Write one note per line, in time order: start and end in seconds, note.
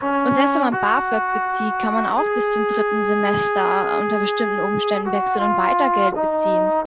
0.01 0.71 C#4
0.71 2.16 F#4
2.17 5.05 G#4
5.05 5.40 F#4
5.40 6.12 F4
6.14 6.85 D#4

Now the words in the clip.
Und selbst wenn man BAföG bezieht, kann man auch bis zum dritten Semester unter bestimmten Umständen wechseln und weiter Geld beziehen.